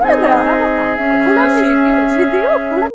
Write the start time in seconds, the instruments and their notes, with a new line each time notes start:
0.00 bassoon C4, clarinet D#4, oboe G#4, flute D#5
0.95 bassoon C#4, clarinet C#4, flute E5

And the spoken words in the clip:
הוא יודע. עזב אותם, עוד לפני שהגיעו לשם. בדיוק, כולם